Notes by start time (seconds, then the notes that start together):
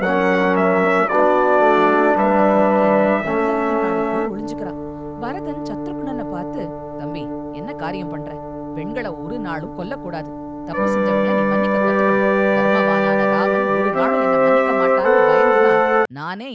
0.00 F#3 C#4 A#4 F#5
0.56 E5
1.08 B3 D4 F#4 D5
1.59 A3
2.15 G3 B4 E5
3.21 A3 C#4 A4
4.29 D3 D4 F#5
10.72 G3 B4 D5
11.80 G4
13.92 C4 C5 E5
15.02 B3 A4 F#5
15.53 A3